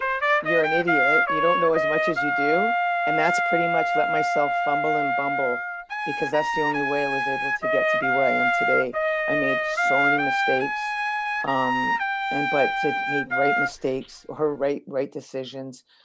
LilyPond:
\new Staff \with { instrumentName = "trumpet" } { \time 4/4 \tempo 4 = 140 c''8 d''8 dis''8 g''8 f''4 cis''4 | dis''4 f''2.~ | f''1~ | f''4.~ f''16 gis''4 ais''4 gis''16~ |
gis''4.~ gis''16 dis''4 f''4~ f''16~ | f''8. dis''2 f''4 g''16~ | g''8. gis''2 ais''4~ ais''16 | g''2. f''4 | }